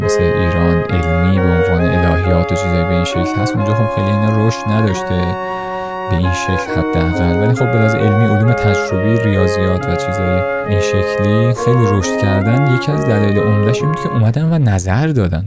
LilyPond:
<<
  \new Staff \with { instrumentName = "trumpet" } { \time 4/4 \tempo 4 = 135 dis''2 f''4 fis''4 | gis''4 f''2 fis''4 | gis''2. ais''4~ | ais''2 gis''4 fis''4~ |
fis''4 f''4 fis''4 f''4 | dis''2 f''2 | dis''2 cis''4 dis''4 | f''4 dis''2 cis''4 | }
  \new Staff \with { instrumentName = "horn" } { \time 4/4 c''2 cis''2 | dis''4 cis''2~ cis''8 c''8 | cis''1~ | cis''2~ cis''8 b'8 ais'4 |
gis'4 cis''2.~ | cis''4 c''4 cis''2 | c''2 ais'4 gis'8 fis'8 | f'4 ais'4 gis'2 | }
  \new Staff \with { instrumentName = "trombone" } { \time 4/4 gis'2. ais'4 | gis'2. fis'4 | f'2. fis'4~ | fis'2 f'4 fis'4 |
dis'4 gis'4 fis'4 gis'4 | ais'4 gis'2.~ | gis'2 f'4 dis'4 | cis'2 c'4 f'4 | }
  \new Staff \with { instrumentName = "tuba" } { \time 4/4 gis2 cis'4 c'8 ais8 | c'4 cis'2 dis'4 | cis'2. fis4~ | fis2 cis'4 dis'4 |
c'4 cis'4 ais4 gis4 | fis4 gis4 cis4 cis'4 | gis2 ais4 c'4 | cis'4 fis4 gis4 cis4 | }
>>